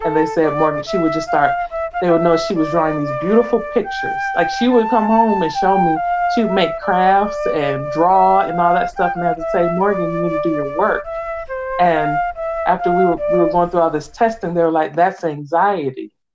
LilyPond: \new Staff \with { instrumentName = "flute" } { \time 4/4 \tempo 4 = 141 a'4 d''4 e''4 f''4 | e''8 f''16 g''16 e''4 d''2~ | d''4 g''2 a''4~ | a''4 g''4 f''4 e''4 |
d''2. e''4 | f''4 g''8 f''8 e''4 d''4~ | d''2 e''4 c''4 | f''4 e''4 f''4 d''4 | }